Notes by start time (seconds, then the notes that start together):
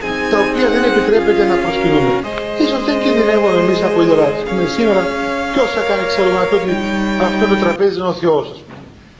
0.00 C4 D#4 G#4 G#5
0.54 F#5
1.12 C#4 F4 F5
1.66 F#4 A#4
2.22 G#3 G#4 C5 D#5
4.45 C#4 C#5 F5
5.56 A#3 A#4
6.66 G3 D#4 G5